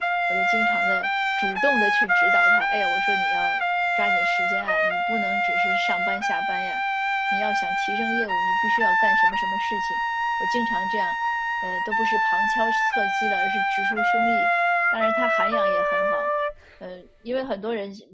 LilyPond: \new Staff \with { instrumentName = "trumpet" } { \time 4/4 \tempo 4 = 116 f''2 g''4 gis''4 | f''4 g''2 f''4~ | f''4 dis''8 f''2~ f''8 | g''1 |
ais''4 a''4 ais''2~ | ais''2. a''4~ | a''4 g''2 f''4~ | f''4 e''4 d''2 | }